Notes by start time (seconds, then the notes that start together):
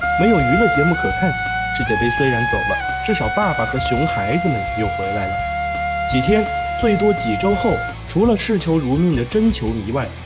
0.00 F5
0.93 F#5
1.86 G#5
2.80 F#5
3.75 F5